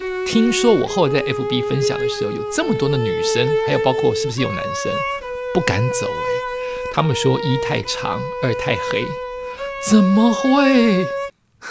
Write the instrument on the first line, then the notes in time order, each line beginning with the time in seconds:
violin
0.00 F#4
0.87 G#4
2.59 A4
4.36 C#5
5.21 B4
6.95 A#4
7.84 B4
9.57 C#5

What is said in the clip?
听说我后来在 FB 分享的时候，有这么多的女生，还有包括是不是有男生 不敢走？诶，他们说一太长，二太黑。怎么会？